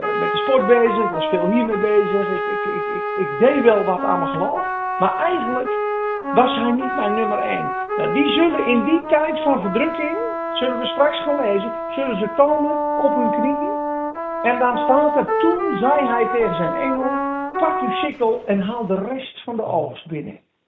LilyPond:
\new Staff \with { instrumentName = "trombone" } { \time 4/4 \tempo 4 = 106 gis'4 fis'8 f'8 dis'4 gis'4~ | gis'2. cis'4 | fis'2 gis'4 cis'4 | fis'2 gis'4 cis'4 |
dis'4 e'2.~ | e'2 d'2~ | d'4 e'4 d'4 a'8 g'8 | fis'4 e'4 cis'4 fis'4 | }